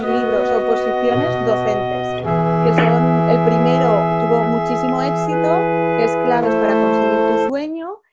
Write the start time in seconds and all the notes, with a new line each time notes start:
0.00 B3 F#4 D#5
1.13 B2
2.21 E3 G#4 E5
5.28 E4 B4
6.40 A3 A4 C5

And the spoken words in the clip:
libros, oposiciones docentes, que son, el primero tuvo muchísimo éxito, que es claves para conseguir tu sueño,